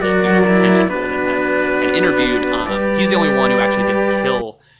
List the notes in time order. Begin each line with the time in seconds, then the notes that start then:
0.00 F#3 F#4 A#4 D5
0.46 E4
0.87 B3 D4 F#4 B4
2.65 G3 G4 B4 D5